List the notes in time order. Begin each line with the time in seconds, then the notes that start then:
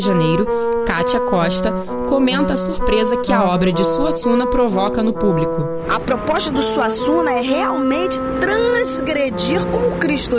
0.01 B3
0.45 A#3
0.95 B3
1.39 F#3
1.86 B2
2.29 F#3
2.78 B3
3.26 G3
3.51 F#3
3.71 E3
4.21 B3
4.67 B2
5.13 E3
6.06 G#3
6.51 A3
6.96 B3
7.45 C4
9.29 F3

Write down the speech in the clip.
Janeiro, Kátia Costa, comenta a surpresa que a obra de Suassuna provoca no público. A proposta do Suassuna é realmente transgredir com o Cristo